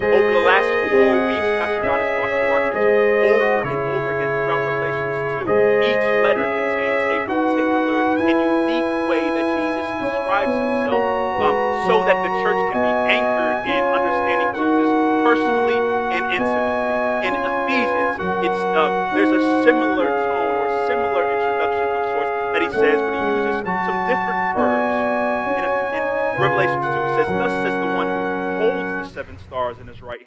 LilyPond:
<<
  \new Staff \with { instrumentName = "trumpet" } { \time 4/4 \tempo 4 = 66 dis''4~ dis''16 fis''8. e''4 dis''4 | cis''2 dis''4 e''4 | fis''4 gis''2. | ais''2 gis''2 |
fis''2 gis''2 | fis''2 f''2~ | f''4 fis''4 a''4 gis''4~ | gis''4. fis''2~ fis''8 | }
  \new Staff \with { instrumentName = "horn" } { \time 4/4 c''4 dis''4. cis''8 c''4 | gis'2 c''4 cis''4 | b'2. cis''4~ | cis''8 b'8 cis''8 ais'8 dis''4 cis''8 b'8 |
ais'2 dis''4 cis''8 b'8 | ais'4 c''4 cis''2~ | cis''2. d''4 | cis''4 b'8 ais'2~ ais'8 | }
  \new Staff \with { instrumentName = "trombone" } { \time 4/4 gis'2.~ gis'8. fis'16 | e'2 gis'2 | fis'4 e'2. | fis'2. f'4 |
fis'2. f'4 | fis'2 gis'2~ | gis'4 cis'4 fis'2~ | fis'8 dis'8 f'4 cis'2 | }
  \new Staff \with { instrumentName = "tuba" } { \time 4/4 gis8 ais8 c'8 gis8 cis'4 gis4 | cis2 gis4 cis'4 | dis'4 e'4. dis'8 cis'8 b8 | ais8 gis8 fis4 b4 cis'4 |
dis'4 ais4 b4 cis'4 | fis4 dis'4 cis'2~ | cis'4 a8 gis8 fis4 b4 | cis'4 cis4 fis2 | }
>>